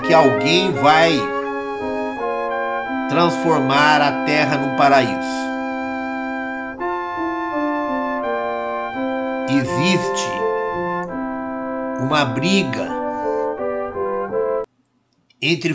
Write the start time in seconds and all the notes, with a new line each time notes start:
0.00 C4 D#4 G#4 D#5
0.37 F5
0.53 F#5
0.71 C#4 F5
1.07 C#5
1.44 G#5
1.79 C4 D#4
2.16 A#3 F4 C#5
2.50 G5
2.84 C4 E4 C5
6.79 F4 A5
7.16 E4
7.50 D4 D5
7.87 C4
8.22 A#3 G5
8.93 C4 E4 C5
9.65 F3 F4 A5
10.00 G3
10.37 A3
10.73 F3
11.07 C4 E4 G5
12.86 B3 D4 D5
13.21 A3 C5
13.56 B3 G4 D5
13.93 G3 F4 B4
14.29 A3 E4 C5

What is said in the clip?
que alguém vai transformar a terra num paraíso. Existe uma briga entre